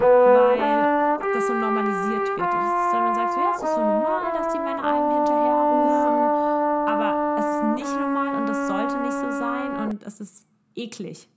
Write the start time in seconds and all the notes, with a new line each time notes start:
0.00 B3
0.59 D4
1.21 G4
2.39 F4
3.62 D#4
4.21 E4
4.81 D4
7.80 C#4